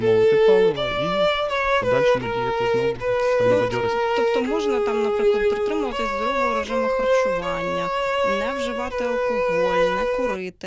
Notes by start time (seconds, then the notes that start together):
0.00 A4
0.75 D5
1.48 C#5
1.82 B4
2.21 A#4
3.00 B4
3.70 A#4
4.45 G#4
5.91 C#5
6.67 C5
7.42 C#5
8.90 B4